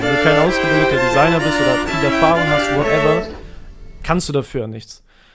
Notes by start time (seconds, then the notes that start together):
0.00 D4 A4 D5 F5
0.45 E4 G4 C5 G5
0.91 F4 A5
1.19 E4
1.39 D4 D5 A#5
1.86 C#4 E4 E5 A5
2.11 G5
2.33 D4 F4 D5 F5
2.57 G4
2.77 A3 A4 C#5 E5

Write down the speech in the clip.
Wenn du kein ausgebildeter Designer bist oder viel Erfahrung hast, whatever, kannst du dafür nichts.